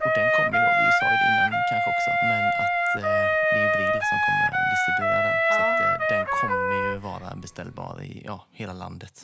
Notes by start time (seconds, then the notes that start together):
0.00 D#5
0.52 F5
1.00 G5
1.51 F5
3.02 D#5
4.00 G#5
4.52 F#5
5.00 E5
5.99 D#5
6.26 C#5
6.49 B4